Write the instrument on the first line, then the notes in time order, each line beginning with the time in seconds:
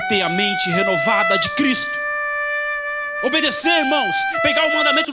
trumpet
0.00 F#5
0.72 E5
1.44 D5
3.63 G5
4.33 E5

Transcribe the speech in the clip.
ter a mente renovada de Cristo. Obedecer, irmãos, pegar o mandamento